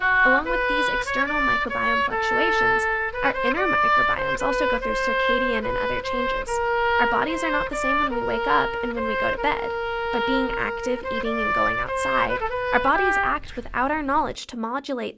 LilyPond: \new Staff \with { instrumentName = "oboe" } { \time 4/4 \tempo 4 = 144 fis'4 b'4. cis''8 d''4 | cis''4 a'2~ a'8 b'8 | c''8 d''4. c''8 b'4 c''8~ | c''4. b'4 c''4 ais'8~ |
ais'4. c''4 d''4 ais'8~ | ais'4. c''4 ais'4.~ | ais'2~ ais'8 c''8 d''4~ | d''8 c''4 b'16 a'16 b'4 g'4 | }